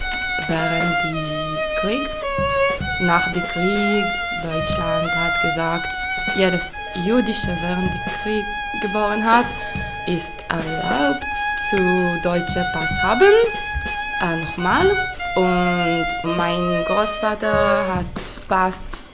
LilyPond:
\new Staff \with { instrumentName = "violin" } { \time 4/4 \tempo 4 = 107 fis''4 f''4 dis''2 | cis''4 fis''4 f''2 | dis''4 f''4 fis''2 | gis''1~ |
gis''2. fis''4 | gis''2 fis''2 | gis''2 fis''4 f''4~ | f''4 dis''2 cis''4 | }